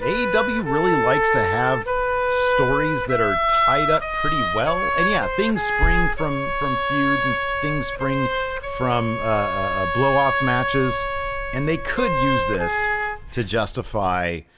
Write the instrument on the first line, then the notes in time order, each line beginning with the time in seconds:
oboe
0.00 B4
0.65 A4
1.86 B4
3.08 E5
4.00 D#5
4.65 C#5
5.20 C5
5.54 G#4
6.17 C#5
7.99 C5
8.62 C#5
11.95 C5
12.58 G#4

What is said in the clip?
AEW really likes to have stories that are tied up pretty well. And yeah, things spring from from feuds and things spring from uh, uh, uh blow off matches, and they could use this to justify,